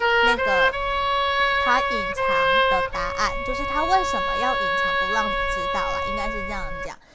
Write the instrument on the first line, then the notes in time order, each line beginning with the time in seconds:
oboe
0.00 A#4
0.37 C5
0.72 C#5
2.16 C5
2.92 C#5